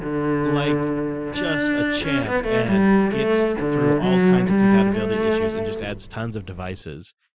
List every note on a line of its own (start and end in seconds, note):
0.00 1.33 D3
1.33 2.00 D4
2.03 2.26 C#4
2.27 2.43 B3
2.43 2.66 A3
2.68 3.11 G3
3.11 3.56 A3
3.60 4.01 D3
4.01 4.46 F#3
4.48 4.92 G3
4.92 5.82 A3